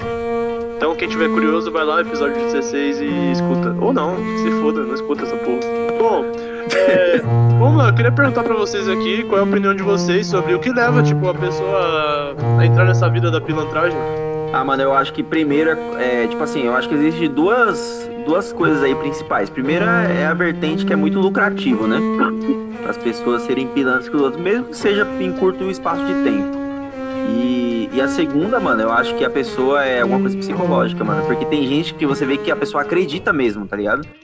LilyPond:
\new Staff \with { instrumentName = "double bass" } { \time 4/4 \tempo 4 = 58 ais4 a4 ais4 f4 | a4 ais2 ais,4 | ais8 a8 g8 f8 dis8 d8 dis4 | ais,4 dis2 ais4~ |
ais2 dis4 f4 | g4 a4 ais2 | c'4 cis'4 c'4 cis'8 c'8 | ais8 gis8 g8 f8 dis4 gis4 | }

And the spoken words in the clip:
Então, quem tiver curioso, vai lá, episódio 16 e escuta. Ou não, se foda, não escuta essa porra. Bom, é, vamos lá, eu queria perguntar pra vocês aqui qual é a opinião de vocês sobre o que leva, tipo, a pessoa a entrar nessa vida da pilantragem. Ah, mano, eu acho que primeiro é, é, tipo assim, eu acho que existe duas, duas coisas aí principais. Primeira é a vertente que é muito lucrativo, né? Para as pessoas serem pilantras com os outros, mesmo que seja em curto espaço de tempo. E, e a segunda, mano, eu acho que a pessoa é alguma coisa psicológica, mano. Porque tem gente que você vê que a pessoa acredita mesmo, tá ligado?